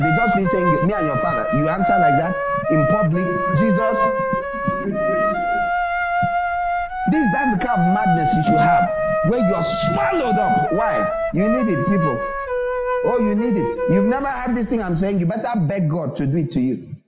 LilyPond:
\new Staff \with { instrumentName = "flute" } { \time 4/4 \tempo 4 = 135 f''4 c''4 dis''2 | f''4 cis''4 dis''4 cis''4 | c''2 cis''4 dis''4 | f''2.~ f''8 fis''8 |
gis''4 fis''2 f''4 | dis''4 e''2 fis''4 | dis''4 e''8 dis''8 cis''2 | b'2 ais'4 b'4 | }